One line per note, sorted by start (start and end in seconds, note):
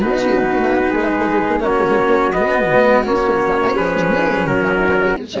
0.00 0.91 B2
0.00 1.60 D#4
0.00 0.90 F#4
0.00 1.61 B4
0.90 1.60 G#3
0.90 1.61 G#4
1.60 2.32 A#3
1.60 2.31 C#4
1.60 3.75 F#4
1.60 2.32 C#5
2.32 3.03 B3
2.32 3.03 D#5
3.03 3.77 A#3
3.03 5.17 C#4
3.03 3.76 C#5
3.75 4.46 F3
3.75 4.46 G#4
3.75 4.46 B4
4.46 5.17 F#3
4.46 5.17 F#4
4.46 5.17 A#4